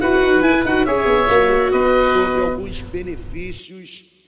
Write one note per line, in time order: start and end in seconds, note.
0.00 0.22 E4
0.00 0.43 F#4
0.00 0.86 B4
0.00 0.42 F#5
0.22 0.41 D#4
0.41 0.63 E4
0.41 0.64 E4
0.41 0.63 G#5
0.64 0.86 D#4
0.64 0.86 F#4
0.64 0.85 F#5
0.85 1.05 C#4
0.85 1.30 G#4
0.85 1.72 C#5
0.85 1.71 E5
1.05 1.27 B3
1.28 1.71 A#3
1.28 2.59 F#4
1.71 2.59 B3
1.71 2.59 B4
1.71 2.58 D#5